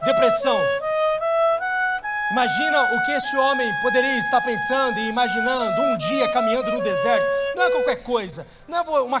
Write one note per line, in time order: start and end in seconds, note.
0.00 0.40 E5
0.40 0.80 C#5
0.80 1.19 D#5
1.19 1.59 E5
1.59 2.00 F#5
2.02 2.42 G#5
2.43 3.23 F#5
3.23 5.15 G#5
5.15 5.56 F#5
5.58 5.99 E5
5.99 6.35 D#5
6.35 6.55 E5
6.60 6.77 D#5
6.77 7.57 C#5
7.57 7.98 B4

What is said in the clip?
depressão. Imagina o que esse homem poderia estar pensando e imaginando um dia caminhando no deserto. Não é qualquer coisa, não é uma